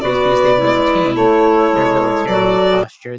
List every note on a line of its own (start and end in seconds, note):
0.00 0.58 B3
0.00 0.57 F#4
0.00 1.14 B4
0.00 1.13 D5
0.57 1.15 G#3
0.57 2.27 E4
1.14 1.71 A3
1.14 2.83 A4
1.14 2.27 C#5
1.71 2.27 G#3
2.27 2.83 F#3
2.27 2.83 F#4
2.27 2.83 D5